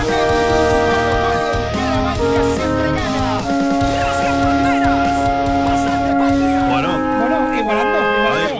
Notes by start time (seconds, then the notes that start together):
0.00 D#3 A#3
0.06 G4 D#5
1.72 G#3 C4 G#4
2.17 A#3 C#4
2.57 C4 D#4
2.99 G#3 C4
3.40 C#4 F5
5.13 C#3
5.97 C#4
6.38 F#5
6.80 C4 D#4 G#5
7.65 G#3 G#4 C5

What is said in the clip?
De vivir un monopolio en que la banca siempre gana. Rasgan banderas. Pasad de patria. Bueno, Bueno, igualando, igualando.